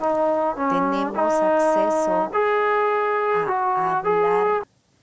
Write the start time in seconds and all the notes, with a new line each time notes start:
0.00 D#4
0.56 C#4
1.14 D#4
2.33 G#4
3.47 F#4
4.04 G#4